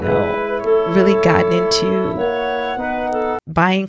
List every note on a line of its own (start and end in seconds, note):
0.00 0.62 G#3
0.00 2.78 E4
0.00 0.59 B4
0.00 0.62 B4
0.59 2.16 A3
0.59 2.17 A4
0.59 2.13 C#5
2.16 2.76 A#3
2.16 2.78 C#5
2.16 3.39 F#5
2.76 3.38 B3
2.76 3.39 D#4
2.76 3.10 B4
3.11 3.39 A4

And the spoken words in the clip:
know, really gotten into buying